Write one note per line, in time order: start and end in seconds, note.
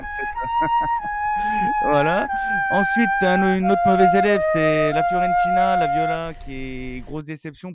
0.00 0.33 G#5
0.34 0.98 A#5
0.98 2.27 G#5
2.27 3.58 G5
3.61 4.25 F5
4.25 4.90 D#5
4.90 6.20 F5